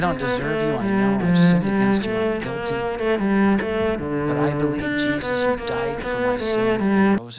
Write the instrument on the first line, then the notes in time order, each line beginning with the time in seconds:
cello
0.01 C4
0.20 B3
0.42 A3
0.79 G3
1.21 F3
1.61 G3
2.01 A3
2.44 A#3
2.99 A3
3.19 G3
3.61 A3
3.99 D3
4.80 D4
5.21 B3
5.58 A#3
6.03 B3
6.39 A3
6.79 G3